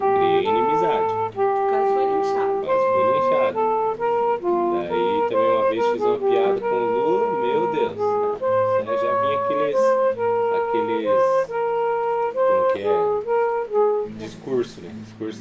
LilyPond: \new Staff \with { instrumentName = "saxophone" } { \time 4/4 \tempo 4 = 136 g'4 a'2 g'4~ | g'2 c''2 | a'4 ais'4 f'4 ais'4 | c''4 ais'8 gis'8 g'4 ais'4~ |
ais'2 gis'4 c''4 | cis''2 c''4 ais'4~ | ais'4 c''4 ais'2 | c''4 gis'4 ais'4 gis'4 | }